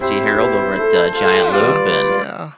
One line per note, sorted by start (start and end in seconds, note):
0.00 0.35 C4
0.00 1.11 E4
0.00 0.74 G4
0.00 1.51 C5
0.38 0.75 B3
0.77 1.50 A3
0.77 1.52 A4
1.14 2.24 F4
1.50 2.24 G3
1.50 2.24 B4
1.50 2.24 D5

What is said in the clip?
see Harold over at uh, Giant Yeah, Loop and yeah.